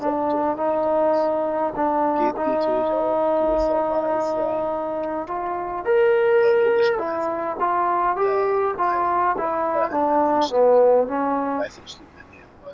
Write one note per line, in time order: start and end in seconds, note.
0.00 0.56 D4
0.56 1.73 D#4
1.75 2.34 D4
2.36 5.27 D#4
5.27 5.84 F4
5.84 6.98 A#4
6.98 7.56 E4
7.59 8.16 F4
8.16 8.74 G4
8.77 9.36 F4
9.37 9.91 E4
9.91 10.49 D4
10.49 11.07 B3
11.07 11.65 C#4